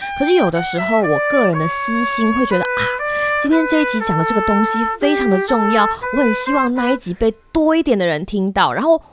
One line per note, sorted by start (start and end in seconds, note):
0.00 0.50 G5
0.54 0.77 F#5
0.77 1.02 E5
1.03 1.52 D5
1.53 2.50 C#5
2.50 2.98 B4
2.98 3.48 D5
3.51 4.00 B4
4.00 4.99 A4
5.01 5.47 G4
5.47 5.97 A4
6.01 6.45 B4
6.45 6.70 C5
6.75 7.00 B4